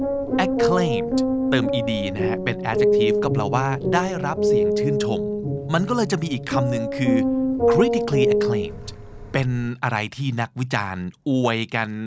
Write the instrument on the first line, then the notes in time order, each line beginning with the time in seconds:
tuba
0.00 C#4
0.30 C4
0.56 A#3
1.11 C4
1.62 C#4
2.17 F#3
2.72 G#3
3.26 C#3
3.83 F#3
4.35 G#3
5.43 C#3
6.51 C#4
7.04 C4
7.59 A#3
8.10 G#3